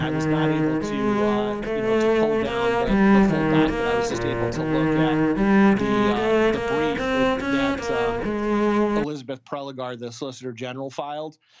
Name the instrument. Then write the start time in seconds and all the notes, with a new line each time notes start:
cello
0.00 D#3
0.80 G#3
1.65 A3
2.46 A#3
2.89 G3
3.29 D#3
3.69 A#3
4.13 A#2
4.55 D#3
5.36 G3
5.77 G#3
6.16 A3
6.54 A#3
6.98 C4
7.40 C#4
7.78 A#3
8.24 G#3